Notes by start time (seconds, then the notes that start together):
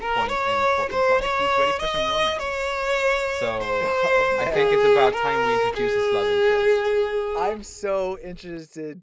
0.00 A#4
0.28 C#5
0.91 C5
1.21 C#5
1.79 D#5
2.38 C#5
3.60 C5
4.53 G#4
5.12 A#4
5.74 G#4